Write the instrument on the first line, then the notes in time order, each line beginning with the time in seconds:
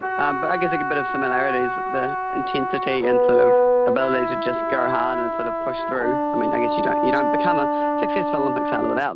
trombone
0.01 F#4
3.00 B3
3.98 E4
6.01 D4